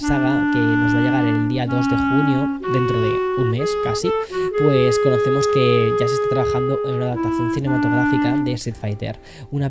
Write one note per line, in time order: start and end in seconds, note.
0.00 1.64 D4
1.64 2.59 C#4
2.60 3.55 F#4
3.55 4.01 G#4
4.01 4.25 A4
4.29 4.50 F#4
4.50 7.12 G#4
7.12 7.59 E4
7.62 8.58 D4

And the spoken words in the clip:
saga, que nos va a llegar el día 2 de junio, dentro de un mes casi, pues conocemos que ya se está trabajando en una adaptación cinematográfica de Street Fighter, una